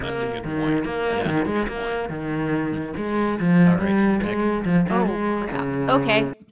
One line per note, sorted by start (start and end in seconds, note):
0.01 0.43 A#3
0.44 0.84 D#3
0.84 1.25 A#3
1.25 1.45 D#3
1.45 1.66 G#3
1.68 2.09 A#3
2.09 2.93 D#3
2.96 3.39 G#3
3.39 3.78 F3
3.78 4.20 G3
4.22 4.64 G#3
4.65 4.86 F3
4.89 5.06 F#3
5.06 5.48 G#3
5.51 6.33 C#3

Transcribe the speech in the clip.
that's a good Mm. point. That is Yeah. a good point. All right, Meg. Oh crap. Okay,